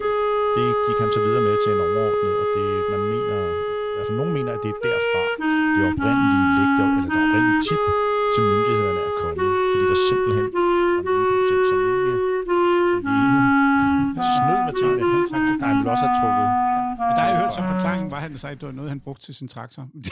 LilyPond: \new Staff \with { instrumentName = "clarinet" } { \time 4/4 \tempo 4 = 106 gis'1~ | gis'1~ | gis'8 ais'4 dis'4 cis'4.~ | cis'8 dis'4 gis'2~ gis'8~ |
gis'8 fis'2 f'4 fis'8~ | fis'2 f'4 cis'4~ | cis'4 b4 fis'8 f'8 dis'8 cis'8 | b2 ais4 fis4 | }